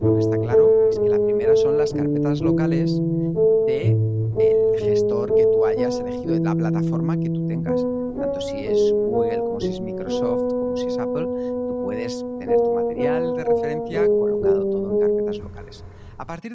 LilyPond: \new Staff \with { instrumentName = "tuba" } { \time 4/4 \tempo 4 = 125 a,4 a4 gis4 a4 | d4 e2 a4 | a,4 a4 gis4 a4 | b4 e2. |
b4 cis'4 gis4 ais4 | fis4 b2.~ | b2 ais4 b4 | ais4 gis4 g4 gis4 | }